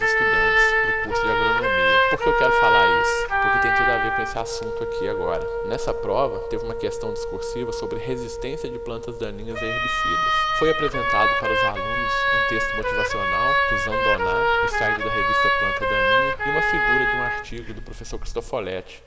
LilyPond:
\new Staff \with { instrumentName = "oboe" } { \time 4/4 \tempo 4 = 110 a'2 ais'4 c''4 | ais'2 g'2 | ais'1~ | ais'1~ |
ais'4. dis''2~ dis''8 | cis''4 c''8 cis''2 b'8 | cis''4. c''8 ais'4 gis'8 cis''8~ | cis''4 c''4 gis'2 | }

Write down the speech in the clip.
Estudantes, para o curso de Agronomia. Por que eu quero falar isso? Porque tem tudo a ver com esse assunto aqui agora. Nessa prova, teve uma questão discursiva sobre resistência de plantas daninhas a herbicidas. Foi apresentado para os alunos um texto motivacional do Zandoná, extraído da revista Planta Daninha, e uma figura de um artigo do professor Cristofoletti,